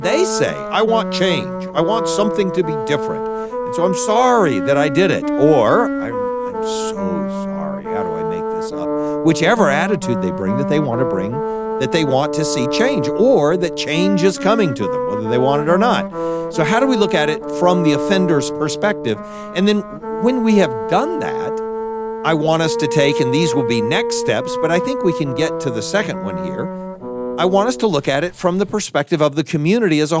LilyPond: \new Staff \with { instrumentName = "bassoon" } { \time 4/4 \tempo 4 = 69 a8 gis8 fis4 e4 a4 | b4 cis'4 d'8 cis'8 b8 a8 | g4 a4 d4 g8 fis8 | g8 e8 a4 d2 |
d'8 cis'8 b8 a8 g8 e8 a4 | d2 gis4 a4~ | a2 ais2 | b4 e4 fis4 b,4 | }